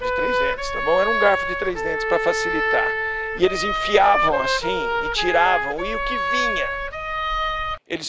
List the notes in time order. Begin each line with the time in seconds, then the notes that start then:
0.00 B4
0.56 C#5
1.74 A4
3.41 D#5
4.03 D5
4.31 C5
4.62 A#4
5.16 G#4
5.77 C#5
6.91 D#5